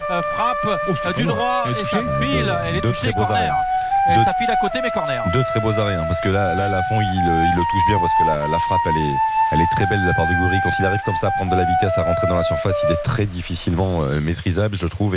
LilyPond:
\new Staff \with { instrumentName = "flute" } { \time 4/4 \tempo 4 = 147 d''2. cis''4 | d''2.~ d''8 fis''8~ | fis''4. g''4 fis''4 e''8~ | e''2.~ e''8 fis''8~ |
fis''4. g''4 ais''4 a''8~ | a''8 ais''4. a''2 | g''2. a''8 g''8 | fis''4 e''2 d''4 | }